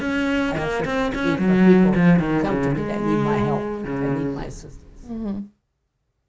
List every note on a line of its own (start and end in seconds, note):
0.00 0.55 C#4
0.57 0.84 A#3
0.85 1.12 C4
1.14 1.38 C#4
1.38 1.93 F#3
1.95 2.19 F3
2.19 2.46 D#3
2.48 2.75 C#3
2.75 3.84 G#3
3.84 4.38 C#3